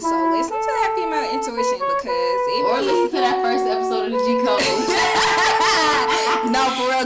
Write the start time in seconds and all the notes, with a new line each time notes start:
0.01 E4
0.48 A4
1.55 B4
1.77 C#5
2.06 B4
2.85 A#4
3.09 F#4
4.10 B4
4.63 A4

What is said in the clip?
So listen to that female intuition because it Or be- listen to that first episode of the G Code. no, for real.